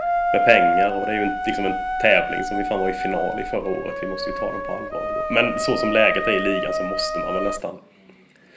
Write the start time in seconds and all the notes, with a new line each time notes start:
0.00 F5
0.88 F#5
3.61 C#5
4.90 D#5